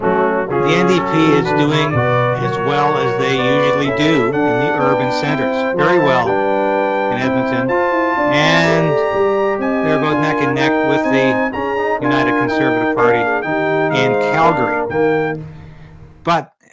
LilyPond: <<
  \new Staff \with { instrumentName = "trumpet" } { \time 4/4 \tempo 4 = 125 fis'4 gis'4 a'4 b'8 cis''8 | d''4 cis''2 d''4 | e''4 fis''4 g''2 | a''4 g''2. |
a''2 ais''2 | gis''2 g''4 gis''4 | ais''4 gis''4 g''4 f''4 | g''4 f''2 g''4 | }
  \new Staff \with { instrumentName = "horn" } { \time 4/4 cis'4 f'4 fis'4. ais'8 | b'4 ais'2 b'4 | a'2 b'4 c''4~ | c''4 b'2 c''4~ |
c''4 d''2. | dis''4 ais'2 c''4 | gis'4 ais'2~ ais'8 gis'8 | g'4 c''4 ais'2 | }
  \new Staff \with { instrumentName = "trombone" } { \time 4/4 a4 cis'2 d'8 e'8 | fis'1 | e'4 d'2 e'4 | f'8 e'8 d'2 e'4 |
f'2 g'2~ | g'4 f'4 dis'2 | cis'8 dis'8 f'4 dis'4 d'4 | dis'2 d'4 ais4 | }
  \new Staff \with { instrumentName = "tuba" } { \time 4/4 fis4 cis4 fis8 e8 d8 cis8 | b,4 fis2 b4 | cis'4 d'4 b4 c'4 | f4 g2 c'4 |
f'8 e'8 d'8 c'8 ais8 a8 g4 | c'4 d'4 dis'4 c'4 | cis'4 d'4 dis'4 ais4 | dis4 gis4 ais4 dis4 | }
>>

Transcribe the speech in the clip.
the NDP is doing as well as they usually do in the urban centers, very well in Edmonton, and they're about neck and neck with the United Conservative Party in Calgary. But